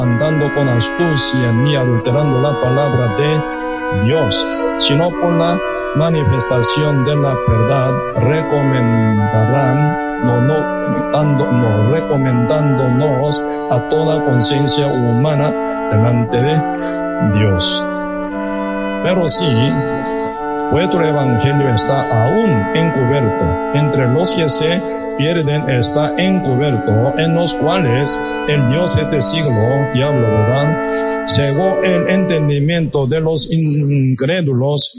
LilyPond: <<
  \new Staff \with { instrumentName = "flute" } { \time 4/4 \tempo 4 = 59 cis''2 fis''2 | e''4 d''4 cis''4 d''4 | e''4 fis''4 d''4 e''4~ | e''4 fis''2 e''4 |
fis''8 e''8 d''4 e''2 | fis''2 e''2~ | e''4 fis''2. | e''4. d''8 e''4 d''4 | }
  \new Staff \with { instrumentName = "oboe" } { \time 4/4 gis'2 cis''4. b'8~ | b'8 ais'8 b'4 ais'4 b'4 | a'2. b'4 | a'1~ |
a'2 b'4 a'4~ | a'1~ | a'2. b'4~ | b'4 a'2. | }
  \new Staff \with { instrumentName = "clarinet" } { \time 4/4 e'2. dis'4 | e'4 fis'2. | e'4 d'2. | cis'4 d'2 cis'4 |
d'2. cis'4 | d'2 cis'2~ | cis'4 d'2.~ | d'4. cis'16 b16 cis'4 fis'4 | }
  \new Staff \with { instrumentName = "bassoon" } { \time 4/4 cis'4. b8 ais4 b4 | cis'4 d'8 e'8 fis'4 b4 | cis'4 d'4 fis4 g4 | a4 d2 a4 |
f4 fis4 g4 a4 | d2 a2~ | a4 d'4 cis'4 b8 a8 | g4 a2 d4 | }
>>